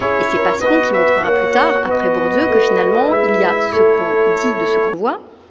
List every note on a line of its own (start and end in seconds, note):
0.00 0.60 C#4
0.00 0.59 E4
0.00 0.30 G#4
0.00 0.60 C#5
0.35 0.60 A#4
0.60 1.22 B3
0.60 3.06 F#4
0.60 1.22 B4
0.60 0.91 D#5
0.93 1.23 E5
1.23 1.84 A#3
1.23 1.86 C#5
1.23 1.85 F#5
1.84 2.46 B3
1.84 3.72 B4
1.84 3.12 D#5
2.49 3.10 A3
3.06 3.71 G#3
3.06 4.92 E4
3.06 3.72 E5
3.72 4.94 A3
3.72 4.94 A4
3.72 4.94 C#5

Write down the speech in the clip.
Et c'est Passeron qui montrera plus tard, après Bourdieu, que finalement, il y a ce qu'on dit de ce qu'on voit